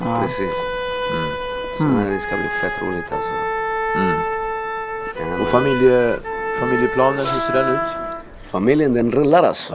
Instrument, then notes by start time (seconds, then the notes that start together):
oboe
0.00 B4
2.07 G#4
3.10 A4
5.14 B4
6.23 A4
7.22 E4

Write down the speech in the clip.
Ja. Precis. Så det ska bli fett roligt alltså. Ja, men Och familje, familjeplanen, hur ser den ut? familjen den rullar alltså.